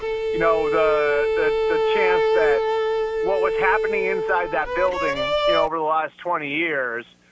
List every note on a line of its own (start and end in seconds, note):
0.00 4.65 A4
4.65 4.91 B4
4.93 5.15 C#5
5.15 5.67 D5